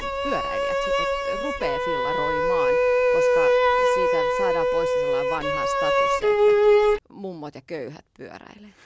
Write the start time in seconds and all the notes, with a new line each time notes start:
0.00 C#5
1.60 B4
5.41 C#5
6.21 G#4